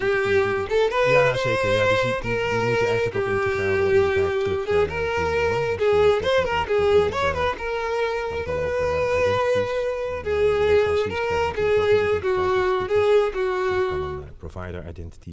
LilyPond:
\new Staff \with { instrumentName = "violin" } { \time 4/4 \tempo 4 = 135 g'4. a'8 b'4 c''4~ | c''4 ais'2 g'4~ | g'2~ g'8 gis'8 ais'4~ | ais'4 gis'4 c''8 ais'8 gis'4 |
cis''8 b'8 ais'2 b'4~ | b'2. gis'4~ | gis'4 ais'4 gis'4. fis'8~ | fis'4 gis'4 fis'2 | }